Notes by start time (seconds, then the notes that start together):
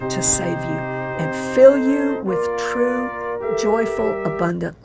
0.00 C3 D#4 G4 C5
1.15 C4
1.69 A4
2.26 A#3 F4 A#4 D5
3.39 A3 G4 E5
3.98 G3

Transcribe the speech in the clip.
to save you and fill you with true, joyful, abundant